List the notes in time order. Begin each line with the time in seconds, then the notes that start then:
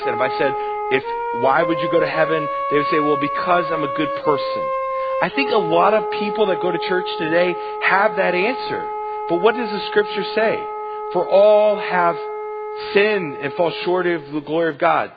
0.00 G#4
1.01 A#4
1.58 C5
2.11 C#5
4.21 C5
5.27 G#4